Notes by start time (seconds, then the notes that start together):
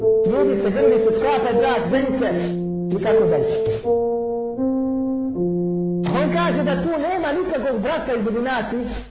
0.00 A3
0.34 G3
0.77 A3
1.51 A#3
1.90 C4
2.28 F3
3.05 A3
3.83 A#3
4.57 C4
5.34 F3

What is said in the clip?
ljudi se grli su, sklapaj brat, ženi se, i tako dalje. On kaže da tu nema nikakvog brata između nas